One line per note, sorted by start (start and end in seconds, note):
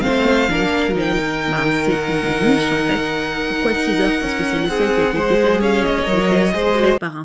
0.00 0.50 A3
0.00 0.47 C4
0.00 0.49 C5
0.00 0.93 F5
0.48 0.95 A#3
0.48 0.93 D4
0.48 4.68 A#4
0.93 3.74 D#3
0.93 5.11 D#4
0.99 1.89 G5
1.89 5.61 F#5
3.74 4.20 D#4
4.20 4.67 C#4
4.68 5.15 C4
4.68 5.15 G#4
5.13 5.60 G#3
5.13 6.05 G#4
5.13 5.60 C5
5.60 6.06 C#4
5.60 6.53 C#5
5.60 5.85 F5
5.85 6.98 D#5
6.05 6.53 F#3
6.05 6.51 A#4
6.52 6.98 G#3
6.52 6.75 G#4
6.52 6.98 C5
6.75 6.98 F#4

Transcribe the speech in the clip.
les coupes menstruelles, ben c'est une niche en fait pourquoi 6 heures? Parce que c'est le seuil qui a été déterminé avec les tests faits par un